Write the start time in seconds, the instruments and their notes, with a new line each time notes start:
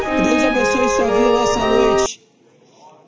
0.00 double bass C4, saxophone D#5, oboe G#5
0.06 viola D#4
0.53 double bass G#3, viola G#4, saxophone C5
1.03 double bass A#3, saxophone D5, oboe A#5
1.59 double bass C4, viola G4, saxophone D#5